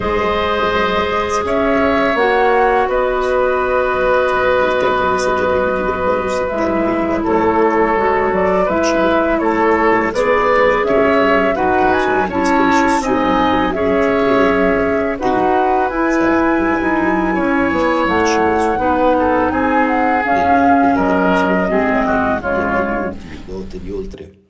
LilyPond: <<
  \new Staff \with { instrumentName = "flute" } { \time 4/4 \tempo 4 = 83 dis''2 e''4 fis''4 | dis''1~ | dis''4 e''4 cis''4. d''8 | e''4 cis''4 b'4 e''4 |
fis''8 gis''8 a''4 gis''4 e''4~ | e''4 fis''4 gis''2~ | gis''4 fis''2 gis''8 fis''8 | f''4 dis''2 cis''4 | }
  \new Staff \with { instrumentName = "oboe" } { \time 4/4 c''2 cis''2 | b'1~ | b'2 a'2 | b'4 a'4 d''4 cis''4 |
b'4 cis''4 dis''4 cis''4~ | cis''4 b'2. | cis''2 b'8 a'8 gis'4~ | gis'4 ais'4 gis'8 fis'8 f'4 | }
  \new Staff \with { instrumentName = "clarinet" } { \time 4/4 gis'2. fis'4~ | fis'1~ | fis'4 e'2 fis'4 | e'2 gis'2 |
fis'4 e'4 dis'4 gis'4~ | gis'4 fis'4 e'2~ | e'2 dis'2 | cis'2 c'4 gis4 | }
  \new Staff \with { instrumentName = "bassoon" } { \time 4/4 gis2 cis'4 ais4 | b1~ | b4 gis4 a4 gis8 fis8 | gis4 a4 b4 cis'4 |
dis'4 cis'4 c'4 cis'4~ | cis'4 dis'4 e'4~ e'16 dis'8. | cis'8 b8 a4 b4 c'4 | cis'4 fis4 gis4 cis4 | }
>>